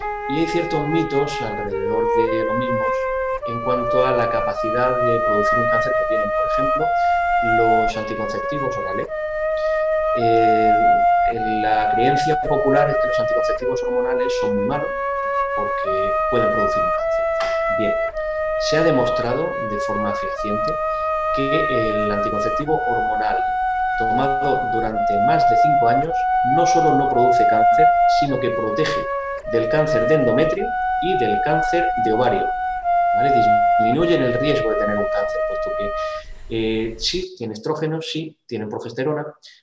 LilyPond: \new Staff \with { instrumentName = "flute" } { \time 4/4 \tempo 4 = 53 gis'4. ais'8 c''4 d''4 | dis''2 f''4 cis''4 | dis''4 f''4 fis''4 dis''4 | b'4 cis''4 dis''4 e''4 |
dis''4 cis''4 dis''2 | fis''2 f''4 fis''4 | f''4 cis''4 dis''4 fis''4~ | fis''4 f''4 dis''2 | }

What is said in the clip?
y hay ciertos mitos alrededor de los mismos en cuanto a la capacidad de producir un cáncer que tienen. Por ejemplo, los anticonceptivos orales. la creencia popular es que los anticonceptivos hormonales son muy malos porque pueden producir un cáncer. Bien, se ha demostrado de forma fehaciente que el anticonceptivo hormonal tomado durante más de cinco años no solo no produce cáncer, sino que protege del cáncer de endometrio y del cáncer de ovario. ¿vale? Disminuyen el riesgo de tener un cáncer, puesto que eh, sí, tiene estrógenos, sí, tiene progesterona,